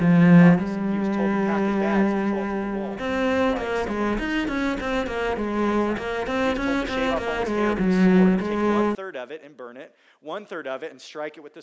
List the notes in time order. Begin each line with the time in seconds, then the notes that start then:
0.00 F3
0.58 G3
2.99 C4
3.56 A#3
3.88 G#3
4.19 D#4
4.48 C#4
4.80 C4
5.06 A#3
5.36 G#3
5.97 A#3
6.26 C4
6.56 C#4
6.88 C4
7.17 A#3
7.46 G#3
7.79 F#3
8.39 G#3